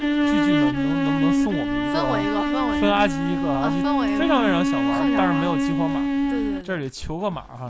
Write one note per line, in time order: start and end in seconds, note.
0.00 0.73 D4
0.74 1.47 C#4
1.51 2.94 D4
2.94 6.60 C#4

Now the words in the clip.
剧剧们能能不能送我们一个？分我一个，分我一个，分阿吉一个，阿啊，吉分我一个，非常非常想玩特想，玩但是没有激活码，对对对，这里求个码哈。